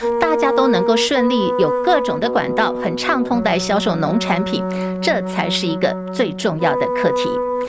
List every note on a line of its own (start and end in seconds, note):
0.00 1.09 A#3
1.13 2.20 B3
2.20 3.29 B2
3.32 6.58 F#3
6.58 7.67 B3